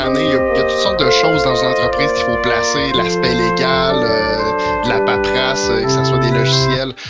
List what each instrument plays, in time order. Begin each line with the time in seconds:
0.00 tuba C4, trombone G4, horn C5, trumpet D#5
0.48 tuba A#3
0.99 tuba A3, trombone F4, trumpet F5
1.48 trumpet D#5
1.91 tuba A#3, trumpet D5
2.42 horn A#4
2.89 tuba F3, horn A4, trumpet C5
3.87 tuba F#3, trombone D4, trumpet D5
4.38 trumpet C5
4.84 tuba G3, horn G4, trumpet B4
5.82 tuba C3, trombone E4, trumpet A4
6.30 trumpet B4
6.52 trumpet C5